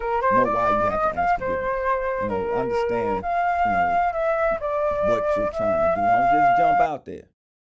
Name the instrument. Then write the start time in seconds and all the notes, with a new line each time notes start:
flute
0.00 A#4
0.21 C5
0.44 D5
0.89 D#5
1.15 F5
1.40 C5
2.29 A#4
3.21 F5
4.12 E5
4.59 D5
5.52 E5
5.95 F5